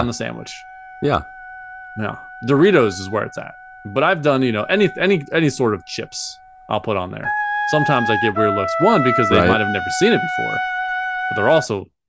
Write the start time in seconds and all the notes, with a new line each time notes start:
0.00 F#5
7.23 G#5
8.35 E5
9.43 F#5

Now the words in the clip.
on the sandwich. Yeah, Yeah, Doritos is where it's at. But I've done, you know, any any any sort of chips I'll put on there. Sometimes I get weird looks. One because they Right. might have never seen it before, but they're also,